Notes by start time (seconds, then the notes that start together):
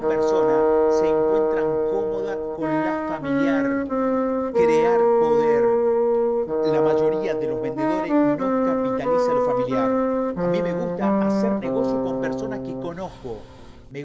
0.00 D#3
2.60 D#4
3.21 C#4
3.88 C4
4.52 A#3
6.46 D#3
7.75 D#4
8.07 D4
8.37 C4
9.02 B3
9.69 C4
10.35 F3
10.99 G3
11.60 C3